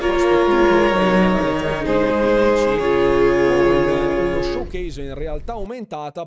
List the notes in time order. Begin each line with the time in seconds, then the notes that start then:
0.00 A#3 F4 A#4 C#5
0.46 G#3
0.91 F#3 D#4
1.41 D#3
1.84 G#3 G#4 C5
2.77 C#3 F4 C#5